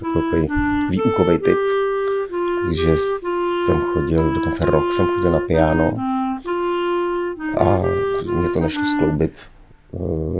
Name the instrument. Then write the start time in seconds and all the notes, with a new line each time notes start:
clarinet
0.00 E4
0.46 D4
0.94 A4
1.40 G4
2.29 F4
2.74 G4
3.22 F4
4.13 E4
4.59 F4
5.49 D#4
5.93 C4
6.44 F4
7.36 D#4
7.56 F4
7.80 G4
8.24 F4
8.57 D#4
8.71 D4